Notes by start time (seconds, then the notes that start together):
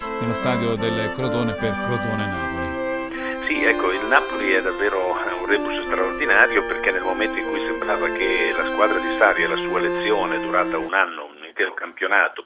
0.00 A3 C4 E4 C5
0.39 G3
0.76 F3 A4 D5
1.15 D3 F4
1.55 G3 B3 G4
2.33 C3 E4 C5
3.11 C4 C5 G5
3.52 D4 F4
3.91 E4 G4
4.29 C4 E4
4.65 F4 A5
5.08 E4
5.45 D4 D5
5.84 C4
6.21 A#3 G5
6.99 C4 E4 C5
7.42 A#3
7.78 A3 F4 A5
8.18 A#3 G5
8.54 C4 E4
9.34 F3 F4 A5
10.15 E4